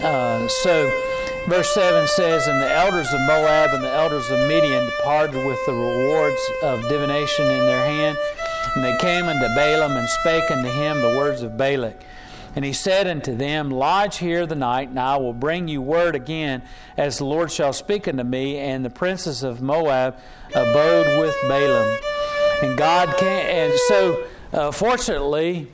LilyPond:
\new Staff \with { instrumentName = "violin" } { \time 4/4 \tempo 4 = 79 c''2 d''4 e''8 f''16 g''16 | f''8 e''8 d''2 c''4~ | c''4 d''2 e''4 | f''4 e''4 d''4 fis''4~ |
fis''1~ | fis''1~ | fis''2. d''4 | cis''4 d''4 cis''4 b'4 | }